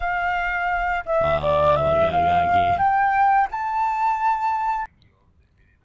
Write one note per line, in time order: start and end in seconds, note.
0.00 1.04 F5
1.05 1.40 E5
1.42 1.76 D5
1.76 2.11 E5
2.11 2.77 F5
2.77 3.47 G5
3.51 4.86 A5